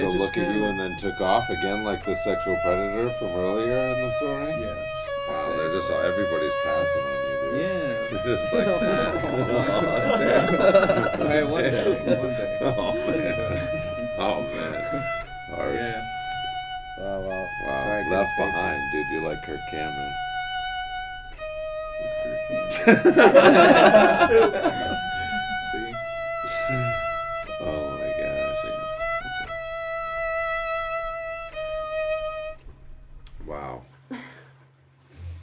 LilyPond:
\new Staff \with { instrumentName = "violin" } { \time 4/4 \tempo 4 = 59 gis''4 fis''4 e''4 dis''4~ | dis''4 cis''2. | dis''4 e''2 dis''4~ | dis''2~ dis''8 e''8 fis''4~ |
fis''4 gis''2 fis''4~ | fis''4 dis''2 gis''4 | fis''4. e''4. dis''4~ | dis''8 e''16 fis''16 e''2 dis''4 | }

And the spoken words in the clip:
took a look at you like- and then took off again, like the sexual predator from earlier in the story. Yes. Wow, they're just exactly. everybody's passing on you, dude. Yeah. they're just like. that Hey, one day, one day. Oh man. Oh man. Hard. Yeah. Oh well. Wow. Sorry, I couldn't Left save you. behind, dude. You're like Kirk Cameron. Cameron? See. Oh my gosh. So, yeah. Wow.